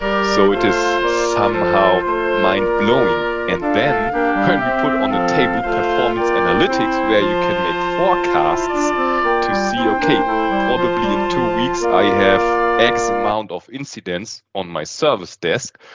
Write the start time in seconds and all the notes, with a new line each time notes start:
0.00 G3 G4 A#4 D5
0.48 A3 F4 C5 F5
1.01 A#3 D5
1.28 A#4
1.52 F3 A4 C5
2.05 A3 C5
2.54 A#3 A#4 D5
3.60 D4 A4 F5
3.83 A3
4.11 A#3 D4 G4
4.34 G3
4.60 C4 E5
5.09 F3 A4 F5
5.62 A3 F4 C5
6.15 A#3 D5 G5
6.64 C4 E4 C5
7.18 F3 F4 A5
8.21 F4
8.44 E4
8.68 D4 D5
8.96 C4
9.23 A#3 G5
9.49 G3
9.75 C4 E4 C5
9.98 A#3 D4
10.25 A3 E4
10.49 G3
10.74 F3 F4 A5
11.02 G3
11.29 F3
11.79 A#3 D5 F5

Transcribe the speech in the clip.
So it is somehow mind blowing. And then when we put on the table performance analytics, where you can make forecasts to see, okay, probably in two weeks I have X amount of incidents on my service desk,